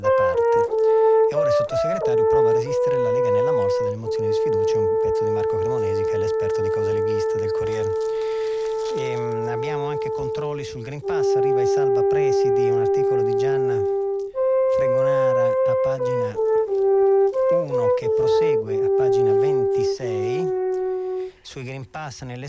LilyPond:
\new Staff \with { instrumentName = "horn" } { \time 4/4 \tempo 4 = 90 c''8 ais'8 a'4 d''8 e''8 a'4 | b'2 a'2~ | a'1~ | a'1~ |
a'8 g'2.~ g'8~ | g'4. c''2~ c''8 | b'8 a'8 g'4 c''8 b'8 a'4 | g'2 fis'2 | }